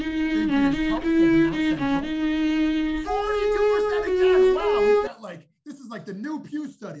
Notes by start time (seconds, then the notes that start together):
0.00 D#4
0.49 C#4
0.72 D#4
1.03 E4
1.52 D#4
1.78 C#4
2.02 D#4
3.05 G#4
4.06 F#4
4.59 G#4